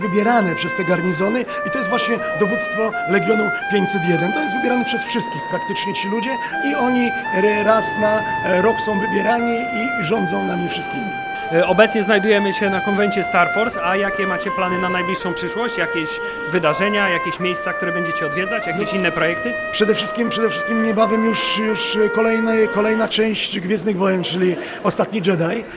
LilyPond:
\new Staff \with { instrumentName = "trumpet" } { \time 4/4 \tempo 4 = 83 c''2 d''4 dis''4 | f''4 g''2 ais''4~ | ais''4 g''4 a''2~ | a''4 f''4 g''2~ |
g''4 a''8 g''8 f''4 d''4 | c''4 ais'2 c''4 | d''4. dis''16 f''16 dis''2 | d''4 c''4 ais'2 | }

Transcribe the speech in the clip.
wybierane przez te garnizony i to jest właśnie dowództwo Legionu 501. To jest wybierane przez wszystkich praktycznie ci ludzie i oni raz na e, rok są wybierani i rządzą nami wszystkimi. Y, Obecnie znajdujemy się na konwencie Star Force, a jakie macie plany na najbliższą przyszłość? Jakieś wydarzenia, jakieś miejsca, które będziecie odwiedzać, jakieś inne projekty? Przede wszystkim, przede wszystkim niebawem już, już kolejne, kolejna część Gwiezdnych Wojen, czyli Ostatni Jedi.